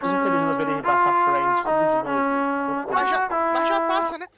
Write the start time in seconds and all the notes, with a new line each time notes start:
0.01 C#4
0.83 F4
1.65 D#4
2.05 C#4
2.92 F#4
3.30 E4